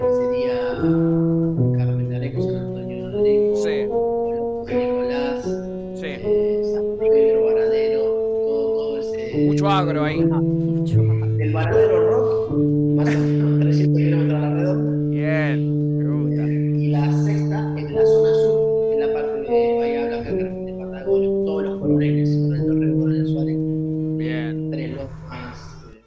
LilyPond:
\new Staff \with { instrumentName = "tuba" } { \time 4/4 \tempo 4 = 77 b4 e4 b,4 fis4 | gis4 ais4 b4 fis4 | gis4 a2. | d4 e4 a,4 a4 |
d1~ | d2. a4~ | a4 ais4 fis4 g4 | d4 dis2. | }